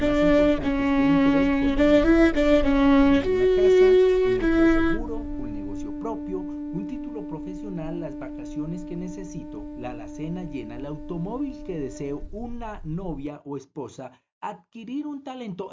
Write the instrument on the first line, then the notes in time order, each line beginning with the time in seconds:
viola
0.00 D4
0.63 C#4
1.77 D4
2.03 E4
2.34 D4
2.63 C#4
3.23 F#4
4.41 E4
4.98 D4